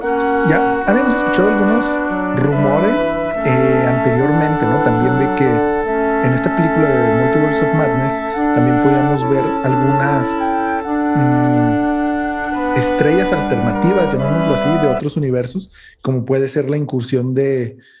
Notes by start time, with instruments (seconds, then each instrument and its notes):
0.00 bassoon A#3, clarinet C#4, oboe F#4, flute F#5
0.82 bassoon B3, clarinet D4, flute D5
2.09 bassoon F#3
2.50 bassoon G3, oboe B4, flute E5
2.94 bassoon E3
3.34 bassoon A3, clarinet C#4, oboe A4
4.16 bassoon D3, clarinet D4, flute F#5
4.60 bassoon E3
4.99 bassoon F#3
5.43 bassoon D3
5.84 bassoon A3, clarinet C#4, flute E5
8.33 clarinet D4, bassoon D4, flute F#5
9.17 bassoon C#4, clarinet E4, flute A5
9.61 clarinet D4
9.98 clarinet E4
10.39 flute G5
10.82 clarinet D4, bassoon D4, flute F#5
12.51 bassoon B3, oboe B4
13.34 bassoon G3
13.73 oboe A#4
14.15 clarinet C#4, oboe B4, flute E5
14.58 clarinet B3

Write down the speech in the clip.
ya habíamos escuchado algunos rumores eh, anteriormente, ¿no? También de que en esta película de Multiverse of Madness también podíamos ver algunas... Mmm, estrellas alternativas, llamémoslo así, de otros universos, como puede ser la incursión de